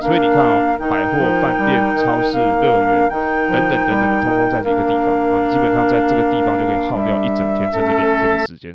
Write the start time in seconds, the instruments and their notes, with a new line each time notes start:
0.00 bassoon A#3, clarinet D4, oboe A#4, flute F5
0.78 bassoon D#3, clarinet D#4, flute G5
1.18 bassoon F3
1.58 bassoon G3
1.94 bassoon D#3
2.33 bassoon A#3, flute F5
2.73 clarinet D4
3.09 bassoon D#3, clarinet D#4, flute G5
3.47 bassoon F3
3.89 bassoon G3
4.23 bassoon D#3
4.63 bassoon A#3, clarinet D4, flute F5
6.93 bassoon G3, flute E5
7.72 bassoon A3, clarinet C#4, oboe A4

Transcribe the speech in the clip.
所以你看哦，百货、饭店、超市、乐园等等等等的，通通在一个地方啊，你基本上在这个地方就可以耗掉一整天甚至两天的时间。